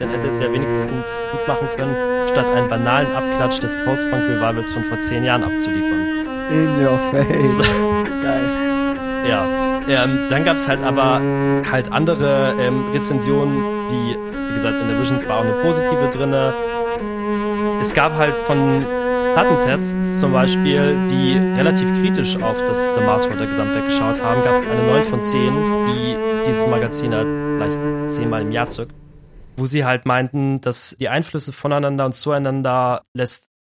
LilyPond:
\new Staff \with { instrumentName = "cello" } { \time 4/4 \tempo 4 = 67 ais,4 ais4 b4 c'4 | d'4 dis'2 c'4 | gis4 cis'4 c'4 cis'4 | cis4 gis2. |
cis'4 b4 ais4 gis4 | ais4 b4 fis2~ | fis4 b4 cis'4 b8 a8 | gis4 a4 d2 | }